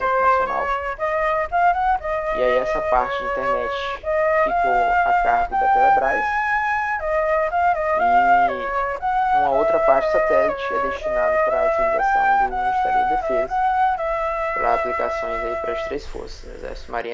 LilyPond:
\new Staff \with { instrumentName = "flute" } { \time 4/4 \tempo 4 = 120 c''4 cis''4 dis''4 f''8 fis''8 | dis''2 cis''2 | dis''4 f''2 g''4 | gis''2 dis''4 f''8 dis''8 |
f''4 cis''4 fis''4 e''4 | dis''4 cis''4 dis''4 e''4 | g''4 fis''4. e''8 fis''4 | e''1 | }